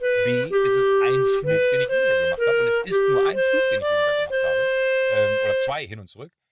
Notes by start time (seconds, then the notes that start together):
0.00 B4
0.50 G4
1.44 B4
1.88 C5
2.37 A#4
2.89 G4
3.33 C5
3.81 D5
4.29 C5